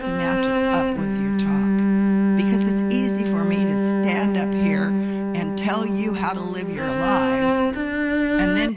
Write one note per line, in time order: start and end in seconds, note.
0.00 0.96 C4
0.96 6.77 G3
6.77 7.74 C4
7.74 8.69 D4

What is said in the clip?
to match up with your talk. Because it's easy for me to stand up here and tell you how to live your lives and then